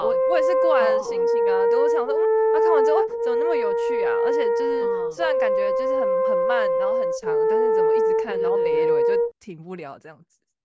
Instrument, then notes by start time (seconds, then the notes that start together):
horn
0.00 C5
1.05 A#4
2.05 A4
3.09 A#4
5.17 C5
7.23 A4
8.28 A#4